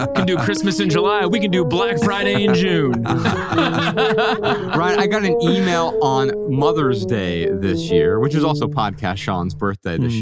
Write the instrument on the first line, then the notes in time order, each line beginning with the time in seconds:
tuba
0.00 C#4
0.43 D#4
0.88 G#3
1.30 C#4
1.52 B3
1.73 A#3
2.19 B3
2.40 A3
2.62 G#3
2.83 F#3
3.05 E3
3.30 F#3
3.50 E3
3.94 A3
4.36 G#3
4.59 F#3
4.80 G#3
5.25 A#3
5.70 B3
5.90 A3
6.09 G#3
6.57 A3
6.80 G3
6.99 F#3
7.40 G3
7.65 E3
7.88 A3
8.30 D3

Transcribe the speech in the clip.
can do Christmas in July, we can do Black Friday in June. Ryan, I got an email on Mother's Day this year, which is also Podcast Shawn's birthday this mm.